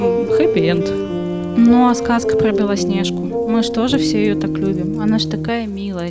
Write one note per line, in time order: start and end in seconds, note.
0.00 0.26 A#3
0.26 0.54 A3
0.54 1.08 G3
1.08 1.63 F3
1.66 2.21 A#3
2.22 2.48 A3
2.48 2.75 G3
2.75 3.30 F3
3.30 3.85 A#3
3.89 5.49 D#3